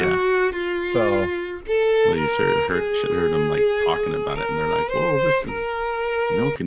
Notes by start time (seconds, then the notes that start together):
0.00 F#4
0.52 F4
1.67 A4
2.16 A#4
2.71 G#4
4.35 A#4
4.89 C5
5.47 A#4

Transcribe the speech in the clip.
Yeah. so Well, you heard, should have heard them like talking about it, and they're like, "Well, this is, you know, can